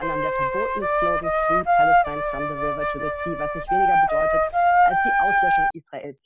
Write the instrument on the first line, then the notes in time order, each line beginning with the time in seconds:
flute
0.01 C5
0.81 D5
1.22 D#5
1.65 F5
2.03 D5
3.67 G5
4.08 D#5
4.52 F5
4.90 G5